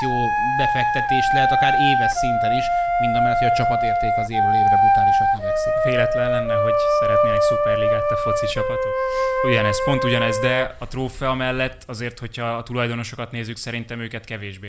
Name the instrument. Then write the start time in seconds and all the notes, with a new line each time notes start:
flute
0.00 G#5
1.07 G5
2.14 F5
4.31 G5
5.39 D#5
6.43 D5
8.55 C5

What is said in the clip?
jó befektetés lehet, akár éves szinten is, mind a mellett, hogy a csapatérték az évről évre brutálisat növekszik. Véletlen lenne, hogy szeretnének szuperligát a foci csapatok? Ugyanez, pont ugyanez, de a trófea mellett azért, hogyha a tulajdonosokat nézzük, szerintem őket kevésbé